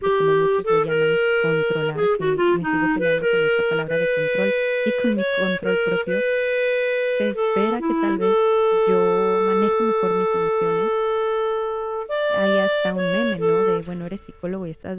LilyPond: \new Staff \with { instrumentName = "clarinet" } { \time 4/4 \tempo 4 = 139 g'4. a'8 ais'2~ | ais'8 gis'8 fis'8 f'8 dis'4 b'8 ais'8~ | ais'4 b'2. | cis''4 ais'4 b'2~ |
b'4 a'4 e'4 a'4~ | a'1~ | a'1 | d''2 cis''4 a'4 | }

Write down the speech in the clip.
o como muchos lo llaman, controlar, que me sigo peleando con esta palabra de control y con mi control propio, se espera que tal vez yo maneje mejor mis emociones. Hay hasta un meme, ¿no? De, bueno, eres psicólogo y estás